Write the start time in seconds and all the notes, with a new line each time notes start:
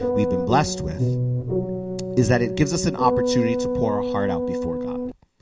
0.00 B3
0.48 F#3
0.98 B2
1.49 F#3
2.97 B3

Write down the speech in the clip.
we've been blessed with is that it gives us an opportunity to pour our heart out before God.